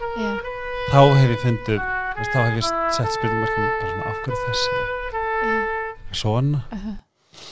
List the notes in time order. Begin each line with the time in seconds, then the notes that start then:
0.00 A#4
0.43 B4
1.75 F#4
2.15 G#4
2.60 E4
3.02 A4
4.28 B4
5.12 A4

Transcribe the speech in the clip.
já, þá hef ég fundið, veist, þá hef ég sett spurningmarkjum bara svona af hverju þessi leikt já. Eitthvað svona. Uh,